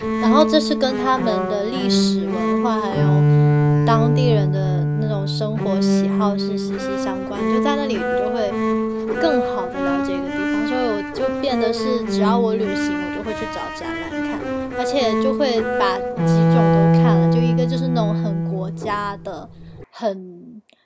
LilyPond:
\new Staff \with { instrumentName = "double bass" } { \time 4/4 \tempo 4 = 102 a4. gis8 fis4 g4 | a4 d2.~ | d4. g2 c'8~ | c'8 a4 b4 a4 b8~ |
b8 cis'4 d'4. c'8 ais8 | a8 g4 d'4 dis'4 e'8 | d'8 c'8 b8 a4 b4 e8~ | e1 | }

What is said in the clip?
然后这是跟他们的历史文化还有当地人的那种生活喜好是息息相关。就在那里，你就会。更好的了解一个地方，所以我就变得是，只要我旅行，我就会去找展览看，而且就会把几种都看了。就一个就是那种很国家的、很